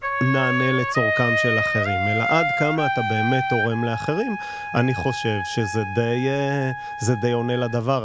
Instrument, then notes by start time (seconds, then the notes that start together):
trumpet
0.02 C#5
0.94 D#5
1.85 F5
2.77 G5
3.69 G#5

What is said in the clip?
נענה לצורכם של אחרים, אלא עד כמה אתה באמת תורם לאחרים, אני חושב שזה די, אה, זה די עונה לדבר